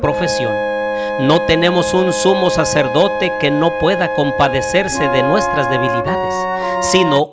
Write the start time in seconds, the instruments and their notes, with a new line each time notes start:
0.00 tuba G#3, trombone D#4, horn C5, trumpet G#5
4.90 tuba C#4, trombone F4, horn C#5
6.05 tuba F#3, trombone F#4, trumpet A#5
6.61 trombone F4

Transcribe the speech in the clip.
profesión. No tenemos un sumo sacerdote que no pueda compadecerse de nuestras debilidades, sino